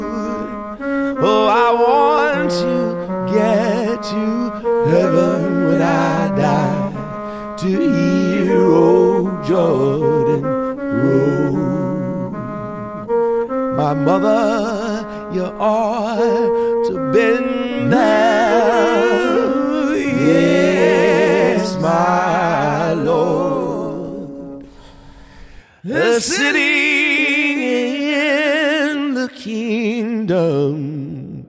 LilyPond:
\new Staff \with { instrumentName = "bassoon" } { \time 4/4 \tempo 4 = 78 gis4 cis'8 c'8 ais4 f4 | fis4 gis4 ais8 c'8 cis'4 | g4 gis4 cis'4 ais4 | gis4 ais8 c'8 cis'4 fis4 |
gis4 ais8 c'8 cis'4 gis4~ | gis4 ais4 c'4 cis'4 | ais4 c'4 cis'4 ais4 | fis4 gis4 cis2 | }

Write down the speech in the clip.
Oh, I want to get to heaven when I die to hear old Jordan roll. My mother, you ought to bend there. Yes, my Lord. The city in the kingdom